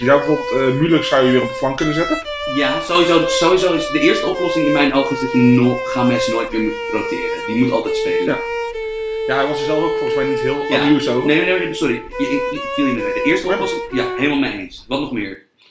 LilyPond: \new Staff \with { instrumentName = "violin" } { \time 4/4 \tempo 4 = 134 b'2 c''2 | e''4 d''4. c''4. | d''4.~ d''16 c''4~ c''16 ais'4~ | ais'8 c''2 ais'4.~ |
ais'4. a'4 ais'4 a'8~ | a'1~ | a'2. b'4 | cis''4 b'4 ais'4 fis'4 | }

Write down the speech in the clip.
Je zou bijvoorbeeld eh Müller zou je weer op de flank kunnen zetten. Ja, sowieso, sowieso is de eerste oplossing in mijn ogen is dat je no, Games nooit meer moet roteren. Die moet altijd spelen. Ja. Ja, hij was er zelf ook volgens mij niet heel Ja. over. Nee, nee, nee, sorry. Je, ik, viel je mee. De eerste Ja. oplossing, ja, helemaal mee eens. Wat nog meer?